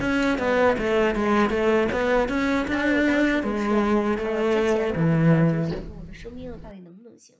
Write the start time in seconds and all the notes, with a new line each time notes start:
0.00 C#4
0.38 B3
0.77 A3
1.15 G#3
1.49 A3
1.91 B3
2.28 C#4
2.67 D4
3.42 G#3
4.17 A3
4.95 E3